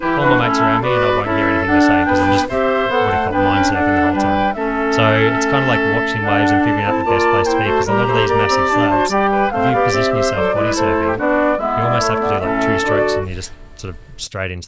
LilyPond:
<<
  \new Staff \with { instrumentName = "flute" } { \time 4/4 \tempo 4 = 145 b'4 a'4 d''4 e''4 | fis''4 g''4 e''4 fis''4 | g''4 fis''4 g''4 e''4~ | e''2. fis''4 |
a''2 g''8 a''8 ais''4~ | ais''4 a''4 g''4 f''4 | e''4 d''4 c''4 d''4 | e''8 d''8 cis''8 d''8 e''4 d''4 | }
  \new Staff \with { instrumentName = "oboe" } { \time 4/4 g'8 fis'8 e'4 b'4 a'4~ | a'4 b'4 c''2 | b'4 a'4 b'4 a'4~ | a'1~ |
a'4 d''4 c''4 ais'8 c''8 | d''4. c''8 d''8 b'8 c''8 d''8~ | d''8 c''4 b'8 a'8. g'16 fis'4 | e'2 a'2 | }
  \new Staff \with { instrumentName = "clarinet" } { \time 4/4 e'8 d'8 cis'4 fis'4 e'4 | d'2 g'4 a'4 | d'2. cis'4~ | cis'2. d'4~ |
d'8 e'8 f'4 e'8 fis'8 g'4~ | g'4. fis'8 g'4 c'8 g'8~ | g'4 a'8 e'4. d'4 | b4 a8 b8 cis'4 fis'4 | }
  \new Staff \with { instrumentName = "bassoon" } { \time 4/4 e4 a4 b4 cis'4 | d'4 b4 c'4 b8 a8 | b8 cis'8 d'4 g4 a4~ | a2. d'4~ |
d'8 c'8 ais4. a8 g8 a8 | ais8 c'8 d'4 g4 a8 b8 | c'4 fis8 gis8 a4 b4 | gis4 a4 a,4 d4 | }
>>